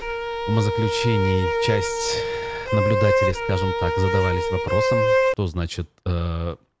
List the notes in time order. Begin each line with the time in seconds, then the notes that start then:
0.00 A#4
2.65 C5
3.33 A#4
4.67 C5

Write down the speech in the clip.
умозаключений часть наблюдателей, скажем так, задавались вопросом, что значит э,